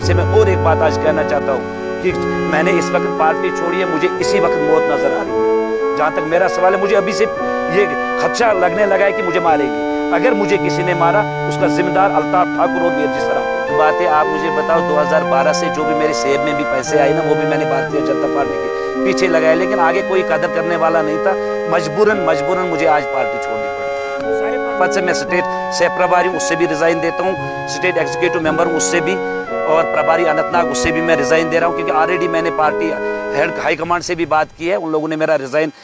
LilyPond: <<
  \new Staff \with { instrumentName = "trumpet" } { \time 4/4 \tempo 4 = 57 fis'2 gis'4 a'4 | b'4 cis''2 d''4 | e''4 fis''2. | g''4 a''4. g''8 f''4 |
g''4 dis''2.~ | dis''4 f''2 fis''4 | a''4 gis''2 fis''4 | e''4 dis''4 cis''4 b'4 | }
  \new Staff \with { instrumentName = "horn" } { \time 4/4 cis'2 gis'4. fis'8~ | fis'8 e'4 a'8 cis''4. b'8 | a'1 | c''4. ais'8 c''4 d''4 |
dis''4 ais'4 c''2~ | c''4 cis''2.~ | cis''2~ cis''8 b'8 ais'4 | cis''4 b'4 gis'2 | }
  \new Staff \with { instrumentName = "trombone" } { \time 4/4 a2 cis'2 | b4 a8 cis'8 fis'8 g'8 fis'4 | e'4 d'2. | e'4 f'2. |
ais'4 g'2 gis'4~ | gis'2. cis'4 | fis'2 f'4 cis'4 | fis'2 e'4 dis'4 | }
  \new Staff \with { instrumentName = "tuba" } { \time 4/4 fis,4 fis4 f4 fis4 | gis4 a4 ais4 b4 | cis'4 d'4 d4 d'4 | c'8 ais8 a8 g8 f4 ais4 |
dis4 dis'8 cis'8 c'4 gis4~ | gis4 cis'2 a8 gis8 | fis4 cis'4 cis4 fis4 | ais4 b4 cis'4 gis4 | }
>>